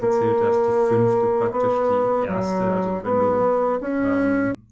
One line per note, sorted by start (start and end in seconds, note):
0.00 1.51 A#3
1.51 2.27 B3
2.28 3.03 F#3
3.03 3.79 B3
3.80 4.55 C#4